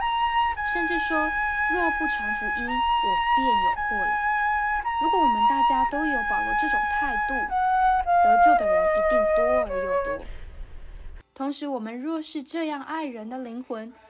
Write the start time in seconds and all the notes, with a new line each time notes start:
0.00 A#5
0.56 G#5
2.67 A#5
3.75 G#5
4.83 A#5
5.91 G#5
7.49 F#5
8.05 F5
8.58 D#5
9.68 C#5